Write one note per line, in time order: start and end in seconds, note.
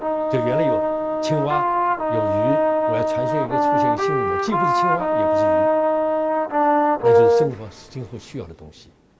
0.00 1.49 D#4
1.49 1.98 F4
1.98 3.48 D#4
3.49 3.97 D4
3.97 4.47 G4
4.51 4.99 F4
4.99 6.49 D#4
6.49 6.99 D4
7.00 7.50 A#3